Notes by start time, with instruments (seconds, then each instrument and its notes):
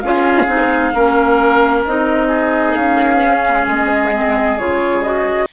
0.00 bassoon C#4, clarinet F4, oboe G#4, flute F5
0.47 bassoon C4, clarinet D#4
0.93 bassoon A#3, clarinet C#4, oboe A#4
1.84 bassoon C4, clarinet D#4, flute D#5
2.28 oboe G#4
2.74 bassoon C#4, flute F5
3.21 clarinet C#4
3.66 bassoon G#3, flute D#5
4.12 clarinet C4
4.58 bassoon C#3, clarinet F4, flute C#5
5.02 clarinet F#4, flute D#5